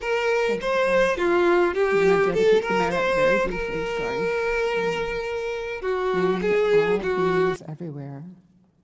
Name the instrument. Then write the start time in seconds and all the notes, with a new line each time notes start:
violin
0.00 A#4
0.61 C5
1.17 F4
1.74 G4
2.33 A4
2.62 A#4
2.90 C5
3.51 A#4
5.81 F#4
6.41 G#4
7.02 F#4